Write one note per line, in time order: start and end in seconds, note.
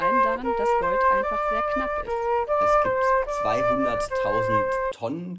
0.00 0.38 C5
0.43 0.82 A#4
0.82 1.22 C5
1.22 2.04 D5
2.06 2.46 A#4
2.47 2.84 D5
2.84 3.24 C5
3.26 4.07 D5
4.10 4.91 C5